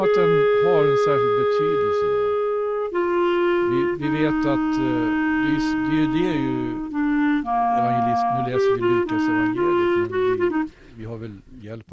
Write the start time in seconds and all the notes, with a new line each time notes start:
0.00 G#4
2.91 F4
3.99 D#4
6.91 D4
7.43 A#3
8.51 G4
8.79 F4
9.05 D#4
9.54 F4
10.09 F#4
10.37 F4
10.50 D#4